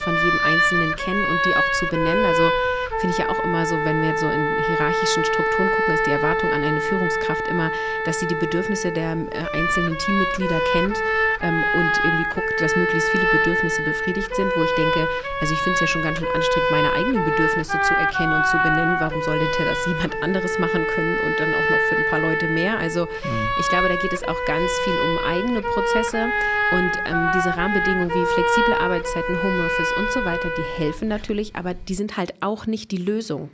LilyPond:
\new Staff \with { instrumentName = "oboe" } { \time 4/4 \tempo 4 = 62 d''4 cis''4 b'4 a'4~ | a'1~ | a'4.~ a'16 d''8 cis''8 b'8 a'8 gis'16~ | gis'8. a'2 b'4 cis''16~ |
cis''8. b'4 a'8 g'8 fis'4 b'16~ | b'8. a'2.~ a'16 | cis''4 b'4. ais'8 gis'4 | fis'8 gis'8 ais'4 b'2 | }